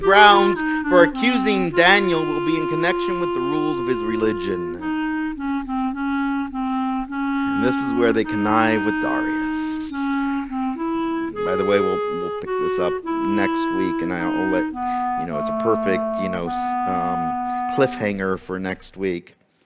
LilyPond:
\new Staff \with { instrumentName = "clarinet" } { \time 4/4 \tempo 4 = 106 g'8 f'8 dis'8 d'8 c'4 f'4~ | f'1~ | f'8 dis'4 cis'8 c'8 cis'4 c'8~ | c'8 cis'2 dis'4.~ |
dis'4. cis'4 c'8 e'4 | gis'2 fis'4 e'4~ | e'4 dis'4 b4 a4~ | a4 b2. | }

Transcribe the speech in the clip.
grounds for accusing Daniel will be in connection with the rules of his religion. And this is where they connive with Darius. By the way, we'll, we'll pick this up next week, and I'll let you know it's a perfect you know um, cliffhanger for next week.